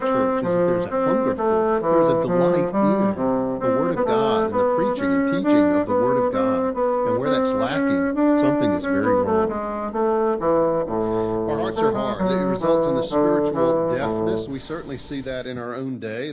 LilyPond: \new Staff \with { instrumentName = "bassoon" } { \time 4/4 \tempo 4 = 133 c'4 f4 c'4 a4 | e4 f4 g4 c4 | c'8. b16 a4 b4 cis'4 | d'4 b4 c'4 b4 |
c'4 cis'4 d'4. cis'8 | b8 a8 gis4 a4 e4 | a,2 a8 gis8 fis4 | e4 d4 e4 a,4 | }